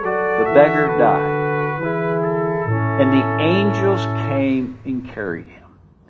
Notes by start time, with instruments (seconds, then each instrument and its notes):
0.00 tuba F#3, trombone F#4, horn A4, trumpet D5
0.45 tuba E3, trumpet E5
0.88 tuba D3, trumpet B4
1.77 tuba E3, trombone E4, horn G#4
2.22 trumpet A4
2.65 tuba A2, trombone C#4, horn E4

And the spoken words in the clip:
The beggar died. And the angels came and carried him.